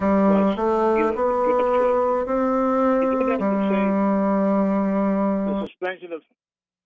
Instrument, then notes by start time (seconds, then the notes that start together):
bassoon
0.00 G3
0.56 A3
1.15 B3
2.26 C4
3.39 G3